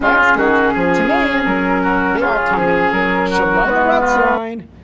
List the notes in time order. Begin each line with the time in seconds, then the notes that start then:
0.00 C#3 C#4 F4 G#4
0.36 D#3 F#4
0.73 F3 G#4
1.09 C#3
1.45 F#3 A#4
1.82 F#4
2.19 C#3 F4 G#4
2.55 F3 G#4
2.91 F#3 A#4
3.30 F#4
3.64 G#3 B3 B4
4.00 F4